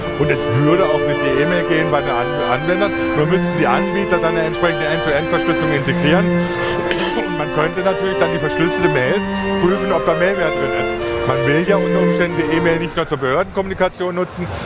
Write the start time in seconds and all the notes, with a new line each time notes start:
0.00 D3 F4 A4 D5
1.33 D4
1.64 C4
1.94 B3 D5 G5
2.56 C4 E4 C5
3.22 F3 F4 A5
3.56 G3
3.87 A3
4.51 A#3 D5 G5
5.17 C4 E4 C5
5.79 F3 F4 A5
6.48 F4
6.80 E4
7.10 D4 D5
7.42 C4
7.73 A#3 G4 A#5
8.10 C4
8.38 D4 F#4 A5
9.03 G3 G4 A#5
9.68 C4 C5 D#5
10.01 A#3
10.33 A3 F4 F5
10.98 A#3 A#4 D5
11.62 F3 D#4 A4 C5
12.25 A#2 D4 F4 A#4